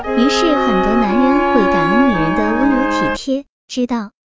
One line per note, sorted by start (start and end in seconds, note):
0.00 1.08 C4
0.00 0.52 G#4
0.00 1.07 D#5
0.00 3.16 G#5
0.52 1.04 F#4
1.05 2.13 C#4
1.05 2.09 F4
1.05 2.65 C#5
2.09 3.16 G#3
2.09 3.14 D#4
2.69 3.16 C5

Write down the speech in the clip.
于是，很多男人会感恩女人的温柔体贴，知道